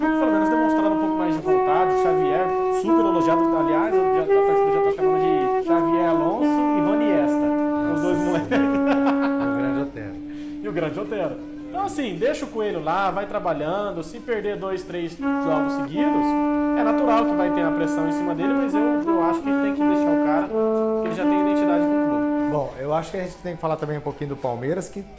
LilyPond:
\new Staff \with { instrumentName = "saxophone" } { \time 4/4 \tempo 4 = 85 dis'2 fis'2 | e'4. fis'8 g'4 fis'4 | e'4 d'2. | cis'2 d'2~ |
d'1~ | d'4. cis'4 d'4.~ | d'2 cis'8 d'8 e'8 cis'8 | d'4 a4 d'2 | }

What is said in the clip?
pelo menos demonstraram um pouco mais de vontade. O Xavier, super elogiado, aliás, já, a torcida já tá chamando de Xavier Alonso e Rony Esta. os dois moleques. O grande hotel. e o grande Otero. Então, assim, deixa o coelho lá, vai trabalhando. Se perder dois, três jogos seguidos, é natural que vai ter a pressão em cima dele, mas eu, eu acho que tem que deixar o cara, que ele já tem identidade com o clube. Bom, eu acho que a gente tem que falar também um pouquinho do Palmeiras, que